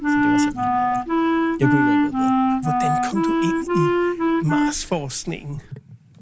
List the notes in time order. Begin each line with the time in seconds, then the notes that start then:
0.00 D4
0.53 B3
1.05 E4
1.58 D4
2.09 C4
2.60 B3
3.11 E4
3.65 F4
4.16 E4
4.45 D4